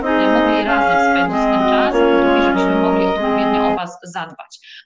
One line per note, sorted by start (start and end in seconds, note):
0.00 0.62 C4
0.00 0.64 D#4
0.00 1.60 G#4
0.00 0.65 D#5
0.65 1.27 C#4
0.65 1.28 C#4
0.65 1.28 F5
1.27 1.90 G#3
1.27 1.89 C4
1.27 1.90 D#5
1.60 1.91 F#4
1.89 2.23 A#3
1.89 3.14 C#4
1.89 2.55 F4
1.89 2.53 C#5
2.23 2.52 G#3
2.52 3.14 F#3
2.52 3.17 A#4
2.52 3.78 D#5
3.14 3.77 G#3
3.14 3.78 C4
3.14 3.78 G#4